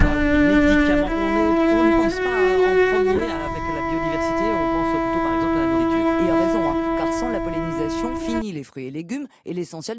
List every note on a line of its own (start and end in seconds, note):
0.00 1.05 D4
1.07 2.11 E4
2.11 3.16 F#4
3.19 8.42 E4